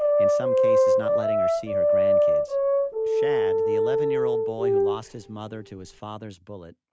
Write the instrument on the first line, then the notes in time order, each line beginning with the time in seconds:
horn
0.00 D5
0.41 C5
1.02 D5
1.22 E5
1.66 D5
2.48 C#5
2.92 A4
4.58 G4